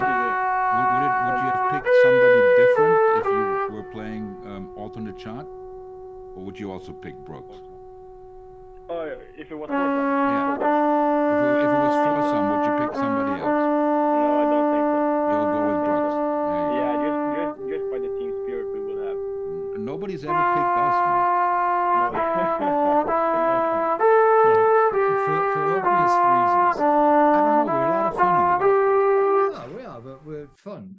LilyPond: \new Staff \with { instrumentName = "trombone" } { \time 4/4 \tempo 4 = 65 fis'2 b'4 a'8 g'8 | fis'1~ | fis'2~ fis'8 cis'4 d'8~ | d'2 cis'8 d'4.~ |
d'2. g'4~ | g'2 f'2 | e'8 d'8 e'4 a'4 g'4 | f'4 d'4 e'8 f'8 g'4 | }